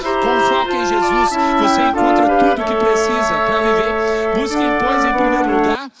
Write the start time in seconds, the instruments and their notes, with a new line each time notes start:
0.00 bassoon E4, clarinet G4, oboe C5, flute A#5
0.64 clarinet F4, bassoon F4, flute A5
1.01 oboe D5
1.30 bassoon C#4, clarinet E4, oboe E5
1.62 flute G5
1.93 bassoon D4, clarinet F4, oboe A4, flute F5
2.26 clarinet G4, oboe B4
2.55 bassoon A3, clarinet A4, oboe C#5, flute E5
4.49 bassoon D4, oboe D5, flute F#5
4.84 bassoon C#4
5.11 bassoon B3, clarinet D4
5.46 bassoon A3, oboe C#5